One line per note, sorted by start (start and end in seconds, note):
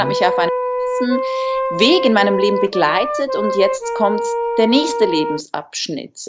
0.00 1.08 B4
1.08 2.14 C5
2.14 2.69 B4
2.71 3.25 D5
3.25 3.79 C5
3.79 5.40 A#4